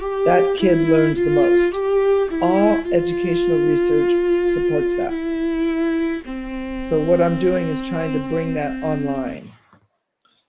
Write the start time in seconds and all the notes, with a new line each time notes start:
0.00 G4
0.59 E4
1.15 F4
1.71 G4
2.30 E4
2.85 F4
5.09 E4
6.25 C4